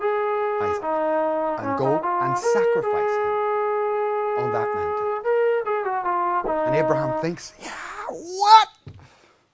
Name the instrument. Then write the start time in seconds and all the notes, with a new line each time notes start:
trombone
0.00 G#4
0.81 D#4
1.61 C#4
1.83 D#4
2.02 F4
2.42 A#4
2.82 G#4
5.23 A#4
5.65 G#4
5.84 F#4
6.04 F4
6.46 D#4